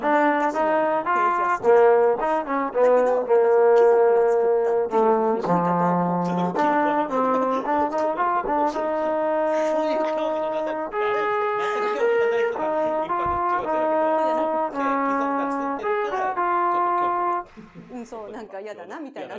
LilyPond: \new Staff \with { instrumentName = "trombone" } { \time 4/4 \tempo 4 = 110 d'4 dis'4 f'4 ais4 | dis'8 cis'8 b4 ais2~ | ais4 a4 f2 | d'4 c'4 d'8 dis'8 f'8 d'8 |
dis'1 | gis'2 ais'4 dis'4 | f'4 dis'2 cis'4~ | cis'4 gis'8 fis'8 f'2 | }